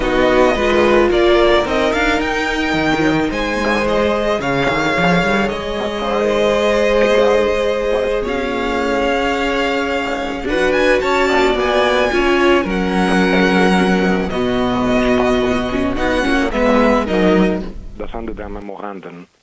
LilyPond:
<<
  \new Staff \with { instrumentName = "violin" } { \time 4/4 \tempo 4 = 109 dis''2 d''4 dis''8 f''8 | g''2 gis''4 dis''4 | f''2 dis''2~ | dis''2. f''4~ |
f''2. fis''8 gis''8 | a''4 gis''2 fis''4~ | fis''2 dis''2~ | dis''4 fis''4 e''4 dis''4 | }
  \new Staff \with { instrumentName = "violin" } { \time 4/4 fis'4 b'4 ais'2~ | ais'2 c''2 | cis''2. c''4~ | c''2. cis''4~ |
cis''2. b'4 | cis''8 d''4. cis''4 ais'4~ | ais'2 fis'2~ | fis'2 b'4 ais'4 | }
  \new Staff \with { instrumentName = "viola" } { \time 4/4 dis'4 f'2 dis'4~ | dis'2. gis'4~ | gis'1~ | gis'1~ |
gis'2. fis'4~ | fis'2 f'4 cis'4~ | cis'2 b2~ | b8 cis'8 dis'8 cis'8 b4 dis'4 | }
  \new Staff \with { instrumentName = "cello" } { \time 4/4 b4 gis4 ais4 c'8 d'8 | dis'4 dis4 gis2 | cis8 dis8 f8 g8 gis2~ | gis2. cis'4~ |
cis'2. d'4 | cis'4 b4 cis'4 fis4~ | fis2 b,2~ | b,4 b8 ais8 gis4 fis4 | }
>>